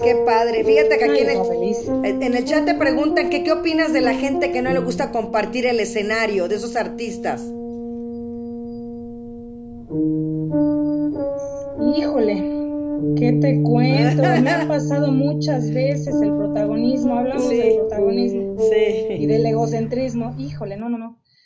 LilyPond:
\new Staff \with { instrumentName = "tuba" } { \time 4/4 \tempo 4 = 97 ais4 a4 ais4 c'4 | d'8 dis'8 f'4 dis'8 c'8 f'8 f8 | ais1~ | ais1 |
dis4 d'4 cis'4 d'4~ | d'4 d2.~ | d2 d'4. cis'8 | b8 a8 g4 a4 d4 | }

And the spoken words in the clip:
Qué padre. Fíjate que aquí Ay, en el, feliz. en el chat te preguntan que qué opinas de la gente que no le gusta compartir el escenario, de esos artistas. Híjole, ¿qué te cuento? Me ha pasado muchas veces el protagonismo, hablamos Sí. del protagonismo. y Sí. del egocentrismo. Híjole, no, no, no.